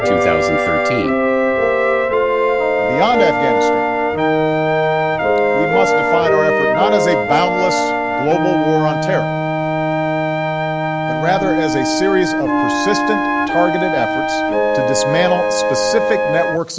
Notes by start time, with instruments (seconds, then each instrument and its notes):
0.00 tuba B3, trombone G4, horn D5, trumpet F5
1.03 tuba C4, horn C5, trumpet E5
1.58 tuba A#3
2.09 tuba A3, trombone F4, trumpet F5
2.58 trombone D#4
3.10 tuba A#3, trombone D4, horn A#4
4.13 tuba D#3, trombone D#4, trumpet G5
5.18 tuba G#3, horn C5, trumpet F5
5.70 tuba A#3, trombone D4, horn A#4
6.22 tuba G3, trombone D#4, trumpet D#5
6.74 tuba G#3, horn C5, trumpet F5
7.26 tuba A#3, trombone D4, horn A#4
8.28 tuba D#3, trombone D#4, trumpet G5
11.40 tuba D#4
12.44 tuba D4, trombone F4, trumpet G#5
13.46 tuba D#4, trombone D#4, trumpet G5
14.49 tuba G#3, horn C5, trumpet G#5